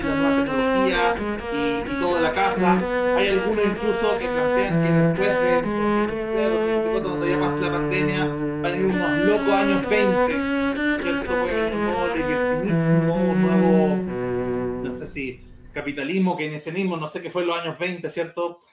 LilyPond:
\new Staff \with { instrumentName = "cello" } { \time 4/4 \tempo 4 = 128 cis'4 c'4 ais8 gis8 ais4 | cis'8 b8 ais8 fis8 b4 ais8 gis8 | ais4 b4 e4 b4 | gis4 a2 d4~ |
d2. d'4 | cis'4 b4 cis'4 d'8 cis'8 | b8 a8 gis8 ais8 b4 e4 | fis2 b,2 | }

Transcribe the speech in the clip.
y la nueva tecnología y, y todo de la casa. Hay algunos incluso que plantean que después de 2023, 2024, cuando ya pase la pandemia, van a venir unos locos años 20, ¿cierto? Puede venir un nuevo libertinismo, un nuevo, no sé si capitalismo, keynesianismo, no sé qué fue en los años 20, ¿cierto?